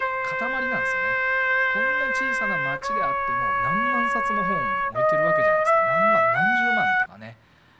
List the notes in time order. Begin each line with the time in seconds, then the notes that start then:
0.00 C5
2.81 C#5
4.94 D#5
5.65 E5
6.34 F#5